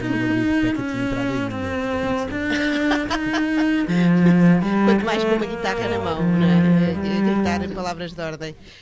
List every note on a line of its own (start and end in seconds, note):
0.00 0.75 D#4
0.75 1.50 C#4
1.50 2.27 C4
2.31 3.08 D4
3.09 3.86 D#4
3.87 4.62 F3
4.62 5.00 G3
5.01 5.40 A3
5.40 6.16 A#3
6.17 6.93 F3
6.93 7.70 G3